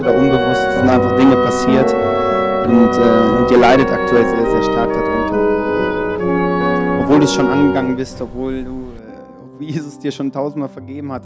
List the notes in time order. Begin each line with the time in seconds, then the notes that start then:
0.00 A#3 F#4 C#5 F#5
0.88 B3 B4 D#5
1.79 A#3 C#5 E5
2.66 B3 B4 D#5
3.54 F#3 A#4 C#5
4.41 G3 D#4 D#5
4.88 C#5
5.28 G#3 G#4 B4
5.76 F#3
6.18 F3 C#4 C#5
7.06 F#3 F#4 A#4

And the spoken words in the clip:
oder unbewusst, sind einfach Dinge passiert und, äh, und ihr leidet aktuell sehr, sehr stark darunter. Obwohl du es schon angegangen bist, obwohl du, äh, Jesus dir schon tausendmal vergeben hat,